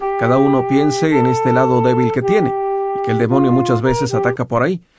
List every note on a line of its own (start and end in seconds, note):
0.00 1.09 G4
1.09 2.18 A4
2.18 3.26 G4
3.26 3.81 F4
3.82 4.07 A#4
4.07 4.34 G4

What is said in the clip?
cada uno piense en este lado débil que tiene, y que el demonio muchas veces ataca por ahí,